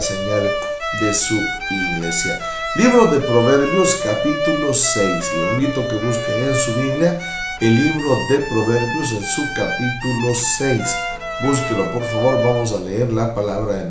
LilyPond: \new Staff \with { instrumentName = "violin" } { \time 4/4 \tempo 4 = 150 d''2 e''4 fis''4 | g''4 fis''4 e''2 | d''4 cis''4 d''2 | e''4 cis''4 d''2~ |
d''2 fis''4 g''4 | ais''4 a''2 g''4~ | g''4 ais''8 a''16 ais''16 a''8 g''8 f''4 | e''2 d''2 | }